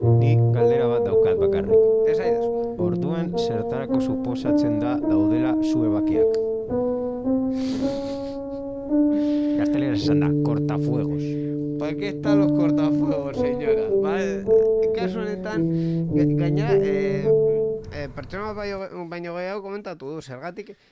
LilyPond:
\new Staff \with { instrumentName = "tuba" } { \time 4/4 \tempo 4 = 108 ais,4 ais4 a8 g8 a4 | ais4 f4 ais4 c'4 | d'4 dis'2 a4 | b4 c'4 cis'2 |
d'2 d2~ | d2 d'4. cis'8 | b8 a8 g4 a4 fis4 | e4 d4 g4 a4 | }